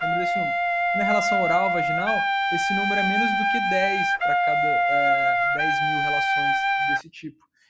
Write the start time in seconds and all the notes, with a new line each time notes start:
0.00 F5
2.06 G5
4.20 F5
5.58 G5